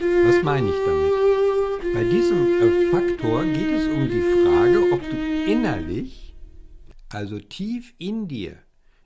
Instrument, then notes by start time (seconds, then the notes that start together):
viola
0.00 F4
0.43 G4
1.82 F4
3.18 D#4
4.09 F4
5.00 D#4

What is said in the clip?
Was meine ich damit? Bei diesem äh, Faktor geht es um die Frage, ob du innerlich, also tief in dir,